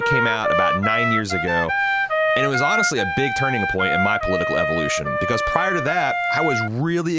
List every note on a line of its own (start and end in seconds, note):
0.00 0.41 A#4
0.43 0.82 D5
0.82 1.24 E5
1.29 1.46 F5
1.46 1.67 A5
1.68 2.09 G5
2.09 2.51 D#5
2.52 2.94 F5
2.96 3.78 G5
3.78 4.20 F5
4.20 5.03 D#5
5.03 5.86 D5
5.86 6.68 F5